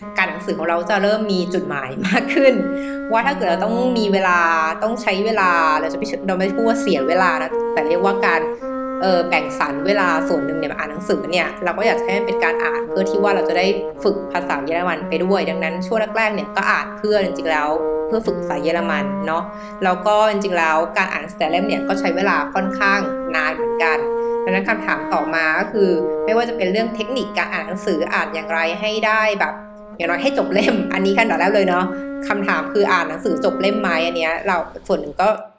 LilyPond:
\new Staff \with { instrumentName = "bassoon" } { \time 4/4 \tempo 4 = 56 gis2 cis'4 fis4 | gis4 cis4 cis'8 c'8 ais4 | c'4 cis'4 gis4 ais4 | dis4 cis4 fis4 gis4 |
cis8 dis8 f8 g8 gis2 | cis'4 c'4 ais4 dis'4 | dis4 gis2. | cis'2. c'4 | }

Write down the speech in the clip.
การหนังสือของเราจะเริ่มมีจุดหมายมากขึ้นว่าถ้าเกิดเราต้องมีเวลาต้องใช้เวลาเราจะไม่เราไม่พูดว่าเสียเวลานะแต่เรียกว่าการเออแบ่งสรรเวลาส่วนหนึ่งเนี่ยมาอ่านหนังสือเนี่ยเราก็อยากให้มันเป็นการอ่านเพื่อที่ว่าเราจะได้ฝึกภาษาเยอรมันไปด้วย ดังนั้นช่วงแรกๆเนี่ยก็อ่านเพื่อจริงๆแล้วเพื่อฝึกภาษาเยอรมันเนาะแล้วก็จริงๆแล้วการอ่านสแตเล่มเนี่ยก็ใช้เวลาค่อนข้างนานเหมือนกันดังนั้นคำถามต่อมาก็คือไม่ว่าจะเป็นเรื่องเทคนิคการอ่านหนังสืออ่านอย่างไรให้ได้แบบอย่างน้อยให้จบเล่ม อันนี้ขั้นตอนแรกเลยเนาะคำถามคืออ่านหนังสือจบเล่มไหมอันเนี้ยเราส่วนหนึ่งก็